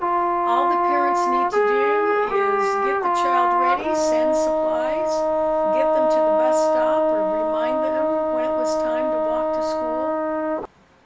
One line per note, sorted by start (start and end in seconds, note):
0.00 1.52 F4
1.52 2.28 G#4
2.30 3.02 G4
3.02 3.78 F4
3.79 10.62 D#4